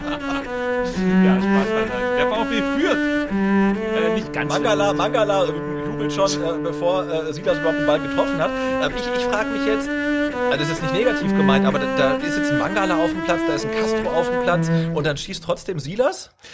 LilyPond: \new Staff \with { instrumentName = "cello" } { \time 4/4 \tempo 4 = 128 d'8 cis'8 b4 fis4 g8 a8 | b4 cis'4 d'4 g4 | a4 d2.~ | d1 |
d'4 cis'4 c'4 b4 | cis'4 d'4 b8 e'8 c'8 d'8 | g4 c'4 d'4 dis'4 | e'4 a4 b4 e4 | }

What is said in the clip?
ja, Spaß beiseite. Der VfB führt. Äh, nicht ganz. Mangala, verdient. Mangala äh, jubelt schon, äh, bevor äh, Silas überhaupt den Ball getroffen hat. Ähm, ich ich frage mich jetzt, also das ist jetzt nicht negativ gemeint, aber da, da ist jetzt ein Mangala auf dem Platz, da ist ein Castro auf dem Platz und dann schießt trotzdem Silas?